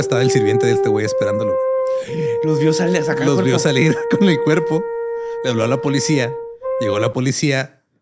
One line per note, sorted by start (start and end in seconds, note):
0.00 1.02 G4
1.04 2.06 C5
2.07 6.61 A#4
6.61 7.12 C5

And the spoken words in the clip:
estaba el sirviente de este güey esperándolo. güey. Los vio salir a sacar Los vio salir con el cuerpo, le habló a la policía, llegó la policía,